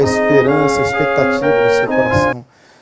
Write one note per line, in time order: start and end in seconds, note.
0.00 0.48 C4
0.00 0.45 D#4
0.00 0.93 G#4
0.00 0.48 D#5
0.45 0.92 C#4
0.45 1.17 C#4
0.45 1.41 F5
0.93 1.40 G#4
0.93 1.87 C#5
1.17 1.41 C4
1.41 1.87 A#3
1.41 1.87 A#4
1.41 1.89 G5
1.87 2.10 C4
1.87 2.09 D#4
1.87 2.33 C5
1.87 2.33 G#5
2.09 2.33 D4
2.09 2.33 F4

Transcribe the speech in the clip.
a esperança, a expectativa no seu coração.